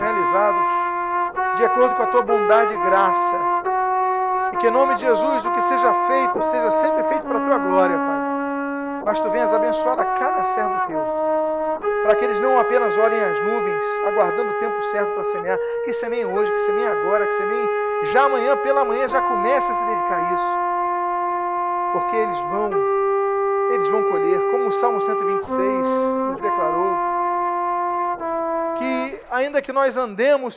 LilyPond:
\new Staff \with { instrumentName = "trombone" } { \time 4/4 \tempo 4 = 66 f'4. fis'4 gis'8 f'4 | fis'4 f'8 dis'8 f'4 dis'4 | cis'2 dis'4 fis'4 | dis'4 gis'2.~ |
gis'4 ais'4 gis'2~ | gis'4 f'2.~ | f'4 g'2. | c'4 f'2 e'4 | }